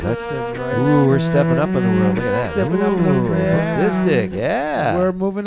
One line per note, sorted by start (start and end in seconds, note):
0.00 0.54 A#3
0.57 1.09 B3
1.09 1.62 E3
1.62 2.16 F#3
2.18 2.45 B3
2.46 2.70 A#3
2.70 2.97 G#3
2.99 3.26 F#3
3.27 3.78 E3
3.78 4.32 F#3